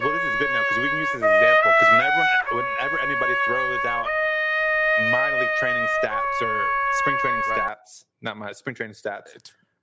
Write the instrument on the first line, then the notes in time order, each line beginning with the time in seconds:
trumpet
0.00 C#5
1.21 D#5
1.61 E5
2.01 F#5
2.45 C#5
4.04 D#5
6.10 C#5